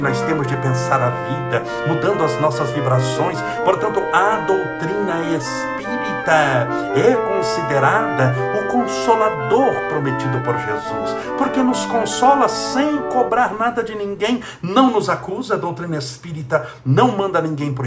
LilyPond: <<
  \new Staff \with { instrumentName = "clarinet" } { \time 4/4 \tempo 4 = 144 ais'4 c''2. | d''4 dis''4 d''4 dis''4 | f''4 g''2.~ | g''4 a''4 g''2 |
f''4 e''2 f''4 | g''4 e''4. f''8 g''4 | a''8 g''8 fis''4 e''4 d''4 | e''8 fis''16 g''16 fis''4 e''8 d''4. | }
  \new Staff \with { instrumentName = "trumpet" } { \time 4/4 f'8 e'8 a'2. | ais'4 c''4 ais'8 gis'8 g'4 | c''8 ais'2.~ ais'8~ | ais'4 c''4 d''4 a'4~ |
a'8 b'8 cis''2 d''4~ | d''4 c''2 d''4 | a'2~ a'8 g'8 fis'4 | b'4 a'2. | }
  \new Staff \with { instrumentName = "saxophone" } { \time 4/4 ais4 f'2.~ | f'2. dis'4~ | dis'8 d'8 dis'2.~ | dis'2 d'4 e'4 |
f'8 g'8 a'2. | g'2 a'4 g'4 | e'4 d'4 cis'4 d'4~ | d'2 cis'4 fis'4 | }
  \new Staff \with { instrumentName = "bassoon" } { \time 4/4 g4 f2. | ais4 a4 ais8 b8 c'8 ais8 | gis8 ais8 dis2. | dis'8 d'8 c'4 b4 cis'4 |
d'4 a2 d'4 | b4 c'4 b8 a8 b4 | cis'4 d'4 a4 b8 a8 | g4 a2 d4 | }
>>